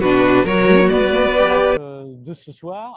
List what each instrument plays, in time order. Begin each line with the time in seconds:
0.00 cello B2, viola D4, violin F#4 B4
0.43 cello F#3, viola F#4, violin A#4 C#5
0.89 cello B3, violin B4 D5
1.36 viola G4